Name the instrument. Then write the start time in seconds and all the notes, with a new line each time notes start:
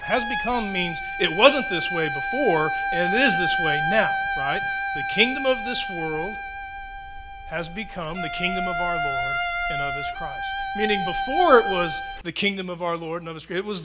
violin
0.00 G#5
0.52 G5
8.14 F5
10.14 G5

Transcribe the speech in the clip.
Has become means it wasn't this way before and it is this way now, right? The kingdom of this world has become the kingdom of our Lord and of his Christ. Meaning, before it was the kingdom of our Lord and of his Christ, it was